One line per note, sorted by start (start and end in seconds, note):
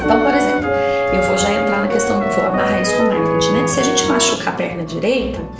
0.00 0.65 D4
0.00 0.62 F#4
0.00 0.32 A4
0.00 0.62 F#5
0.32 0.63 B4
0.62 1.87 C#4
0.62 1.87 G#4
0.62 2.82 C#5
0.62 1.87 F5
1.87 2.50 A#3
1.87 2.83 F#4
1.87 2.19 F#5
2.20 2.51 E5
2.52 3.13 B3
2.52 3.14 D#5
2.82 2.99 G#4
2.82 3.76 B4
2.99 3.11 A4
3.11 3.75 E3
3.11 3.74 G#4
3.11 4.36 C#5
3.75 4.36 F#3
3.75 4.06 F#4
3.75 4.36 A#4
4.07 4.36 E4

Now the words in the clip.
Então, por exemplo, eu vou já entrar na questão do vou amarrar isso com marketing, né? Se a gente machuca a perna direita,